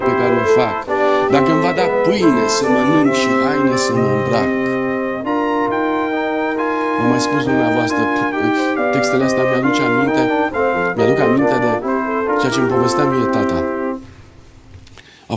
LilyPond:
<<
  \new Staff \with { instrumentName = "trumpet" } { \time 4/4 \tempo 4 = 137 c''2 d''4 e''4~ | e''4 c''4 d''4 e''4 | c''8 d''8 dis''2. | ais''4 g''2 gis''4~ |
gis''4 g''4 gis''4 g''4 | f''4 dis''4 f''4 g''4 | f''4 dis''4 d''4 c''4 | ais'4 a'4 g'2 | }
  \new Staff \with { instrumentName = "horn" } { \time 4/4 g'4 a'4 g'4. a'8 | b'4 a'4. g'4.~ | g'1 | ais'1~ |
ais'2.~ ais'8 c''8 | d''4 c''4 ais'2 | c''8 a'8 g'4 f'8 ais'16 f'16 g'8 a'8~ | a'8 g'4 f'8 e'2 | }
  \new Staff \with { instrumentName = "trombone" } { \time 4/4 e'2 d'4 c'4 | b4 e'4 d'4 c'4~ | c'1 | f'2 dis'4 f'4~ |
f'4 dis'4 f'4 g'4~ | g'2 f'4 dis'8 d'8 | c'4 ais8 c'8 d'4 e'4 | f'8 g'8 c'2. | }
  \new Staff \with { instrumentName = "tuba" } { \time 4/4 c'8 b8 a4 b4 c'4 | gis4 a4 b4 c'4~ | c'4 c4 c'2 | d'4 dis'2. |
d'4 dis'4 d'4 dis'4 | b4 c'4 d'4 dis'4 | a8 f8 g8 a8 ais4 c'4 | d'8 e'8 f'4 c'2 | }
>>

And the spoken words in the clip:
pe care o fac. Dacă îmi va da pâine să mănânc și haine să mă îmbrac. V-am mai spus dumneavoastră, textele astea mi-aduce aminte, mi-aduc aminte de ceea ce îmi povestea mie tata. Au